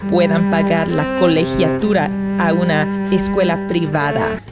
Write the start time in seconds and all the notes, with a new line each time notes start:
0.01 G3
0.90 C4
1.35 C3
1.83 G3
3.93 A3